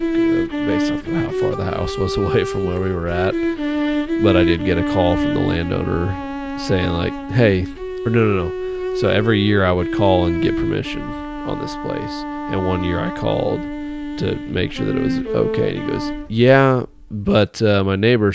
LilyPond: \new Staff \with { instrumentName = "viola" } { \time 4/4 \tempo 4 = 118 e'4 d'4 e'8 fis'8 g'4~ | g'2 fis'8 e'8 d'4 | e'4 d'2 cis'4~ | cis'2.~ cis'16 fis'8.~ |
fis'2.~ fis'16 e'8.~ | e'4~ e'16 d'2~ d'8.~ | d'1~ | d'4 c'4 a4 d'4 | }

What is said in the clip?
uh, based off of how far the house was away from where we were at. But I did get a call from the landowner saying like, "Hey, or no, no, no." So every year I would call and get permission on this place, and one year I called to make sure that it was okay, and he goes, "Yeah, but uh, my neighbor